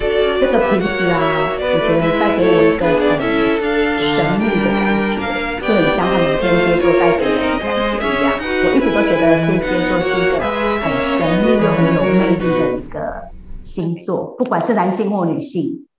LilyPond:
<<
  \new Staff \with { instrumentName = "violin" } { \time 4/4 \tempo 4 = 150 d''4. e''8 fis''4 e''4 | d''4 e''4 cis''4 b'8 d''8 | e''4 f''2 g''4~ | g''4 f''4 g''4 dis''4 |
f''4 cis''4 dis''2 | e''4 fis''4 gis''2 | fis''2 e''2 | dis''4 cis''2 b'4 | }
  \new Staff \with { instrumentName = "violin" } { \time 4/4 a'4 b'4 cis''2 | b'2 a'4 gis'4 | a'2. ais'4~ | ais'2 d''4 c''4~ |
c''4 ais'4 gis'8 ais'8 c''4 | cis''4 b'2.~ | b'4 cis''4 b'4 cis''4~ | cis''8 b'4. ais'4 fis'4 | }
  \new Staff \with { instrumentName = "viola" } { \time 4/4 fis'4. g'8 fis'2~ | fis'4 e'2 d'4 | e'4 d'2.~ | d'2 g'2 |
f'2 dis'4 gis'4~ | gis'4 fis'4 e'2 | dis'4 fis'4 gis'4 cis'4 | dis'8 fis'8 gis'8 cis'8 fis'8 e'8 dis'4 | }
  \new Staff \with { instrumentName = "cello" } { \time 4/4 d'8 cis'8 b4 ais2 | b8 a8 gis4 a4 b4 | cis'4 d'4 d4 g4~ | g4 ais4 b4 c'4 |
a4 ais4 c'4 gis4 | cis'4 dis'4 e'4 e4 | b4 ais4 gis4 ais4 | b4 e4 fis4 b,4 | }
>>